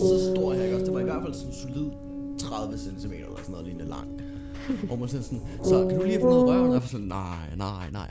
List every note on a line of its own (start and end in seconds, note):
0.00 1.12 F#3
1.12 5.64 C#4
5.64 6.21 F#3
6.21 6.77 B3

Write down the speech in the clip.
Så stor her, ikke også? Det var i hvert fald sådan solid 30 cm eller sådan noget lignende lang. Hvor man sådan, sådan, så kan du lige få noget røven? Og jeg var sådan, nej, nej, nej.